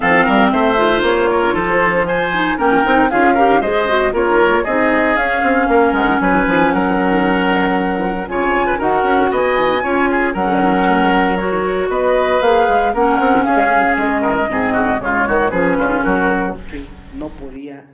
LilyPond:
<<
  \new Staff \with { instrumentName = "flute" } { \time 4/4 \tempo 4 = 116 f''4 e''4 cis''4 c''4 | gis''4 g''4 f''4 dis''4 | cis''4 dis''4 f''4. fis''8 | gis''4 fis''2. |
gis''4 fis''4 gis''2 | fis''2 cis''4 dis''4 | f''4 fis''4 f''4 dis''4~ | dis''4 cis''4 b'4 ais'4 | }
  \new Staff \with { instrumentName = "oboe" } { \time 4/4 a'8 ais'8 c''4. ais'8 a'4 | c''4 ais'4 gis'8 ais'8 c''4 | ais'4 gis'2 ais'4 | b'4 ais'2. |
cis''8. b'16 ais'4 dis''4 cis''8 gis'8 | ais'2. b'4~ | b'4 ais'4 gis'4. ais'8 | gis'8 fis'8 f'8 fis'8 gis'8 f'8 fis'4 | }
  \new Staff \with { instrumentName = "clarinet" } { \time 4/4 c'4. f'2~ f'8~ | f'8 dis'8 cis'8 dis'8 f'8 g'8 gis'8 fis'8 | f'4 dis'4 cis'2~ | cis'1 |
f'4 fis'2 f'4 | cis'2 fis'2 | gis'4 cis'2. | c'4 gis4 cis'2 | }
  \new Staff \with { instrumentName = "bassoon" } { \time 4/4 f8 g8 a4 ais4 f4~ | f4 ais8 c'8 cis'4 gis4 | ais4 c'4 cis'8 c'8 ais8 gis8 | fis8 f8 fis2. |
cis4 dis'8 cis'8 b4 cis'4 | fis2. b4 | ais8 gis8 ais8 c'8 cis'4 gis4 | gis,4 cis8 dis8 f8 cis8 fis4 | }
>>